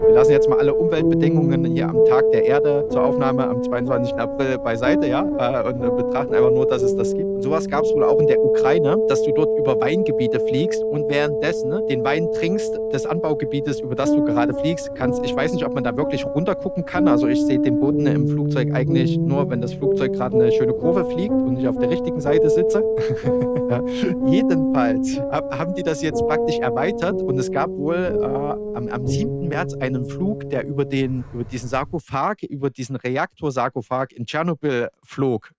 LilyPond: \new Staff \with { instrumentName = "tuba" } { \time 4/4 \tempo 4 = 62 a4 e4 a4 b4 | cis'4 d'8 cis'8 b8 a8 g4 | a1~ | a2~ a8 d'8 cis'8 b8~ |
b8 cis'4 d'4 d4 e8 | fis8 g8 a8 b8 c'8 b8 a4 | b4 c'4 cis'4 ais4 | fis4 gis4 cis2 | }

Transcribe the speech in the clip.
Wir lassen jetzt mal alle Umweltbedingungen hier am Tag der Erde zur Aufnahme am 22. April beiseite, ja, äh, und betrachten einfach nur, dass es das gibt. Und sowas gab es wohl auch in der Ukraine, dass du dort über Weingebiete fliegst und währenddessen den Wein trinkst Rest des Anbaugebietes, über das du gerade fliegst, kannst, ich weiß nicht, ob man da wirklich runtergucken kann. Also ich sehe den Boden im Flugzeug eigentlich nur, wenn das Flugzeug gerade eine schöne Kurve fliegt und nicht auf der richtigen Seite sitze. ja. Jedenfalls haben die das jetzt praktisch erweitert und es gab wohl äh, am, am 7. März einen Flug, der über, den, über diesen Sarkophag, über diesen Reaktorsarkophag in Tschernobyl flog.